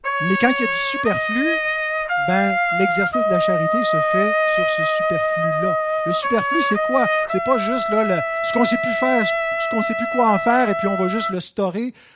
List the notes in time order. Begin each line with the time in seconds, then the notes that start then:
0.03 C#5
1.04 D#5
2.08 F5
3.12 D#5
6.22 C#5
6.74 D#5
7.28 E5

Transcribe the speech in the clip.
Mais quand il y a du superflu, ben, l'exercice de la charité se fait sur ce superflu-là. Le superflu, c'est quoi? C'est pas juste là, ce qu'on sait plus faire, ce qu'on sait plus quoi en faire, et puis on va juste le storer